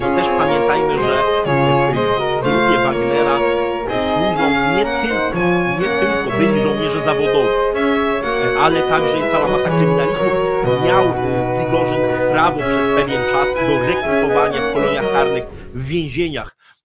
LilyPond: <<
  \new Staff \with { instrumentName = "violin" } { \time 4/4 \tempo 4 = 124 cis''2 dis''4 cis''4 | dis''4 f''4 cis''2 | dis''4 f''4 fis''4 gis''4 | fis''4 e''8 dis''2~ dis''8 |
e''4 fis''4 dis''4 e''8 dis''8 | cis''2 dis''4 b'4~ | b'2 e''4 fis''4 | gis''2 fis''8 e''8 dis''4 | }
  \new Staff \with { instrumentName = "flute" } { \time 4/4 gis'4 ais'4 c''4 gis'4 | c''8 ais'8 c''4 ais'2 | gis'2 ais'8 c''8 cis''4~ | cis''2. c''4 |
cis''2 b'2~ | b'4 ais'4 b'4 fis'4~ | fis'2 cis''4 b'4~ | b'4 e''8 dis''8 cis''8 b'8 ais'4 | }
  \new Staff \with { instrumentName = "horn" } { \time 4/4 f'4. fis'4 gis'8 f'4 | gis'8 fis'8 f'2. | dis'4 cis'4. dis'8 f'4 | cis'4 ais'4 gis'2~ |
gis'4 fis'2 e'8 fis'8 | gis'4 fis'2 dis'4~ | dis'2 gis'4 fis'4 | e'8 fis'8 gis'4 cis'4 fis'4 | }
  \new Staff \with { instrumentName = "double bass" } { \time 4/4 cis'8 c'8 ais4 gis4 cis4 | gis4 a4 ais2 | c'4 cis'4 ais4 f4 | ais8 gis8 g4 gis2 |
cis'4 ais4 b8 ais8 gis8 fis8 | e4 fis4 b,2~ | b,4 b4 cis'4 dis'4 | e'8 dis'8 cis'8 b8 ais8 gis8 fis4 | }
>>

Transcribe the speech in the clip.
No też pamiętajmy, że w grupie Wagnera służą nie tylko, nie tylko byli żołnierze zawodowi, e, ale także i cała masa kryminalistów. Miał y, Prigorzyn prawo przez pewien czas do rekrutowania w koloniach karnych, w więzieniach